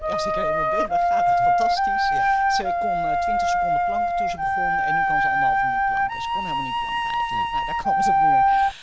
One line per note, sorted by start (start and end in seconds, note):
0.00 0.87 D#5
0.88 1.75 F5
1.75 2.62 G5
2.63 4.37 F5
4.37 6.08 G5
6.08 7.82 A#5
7.83 8.70 G5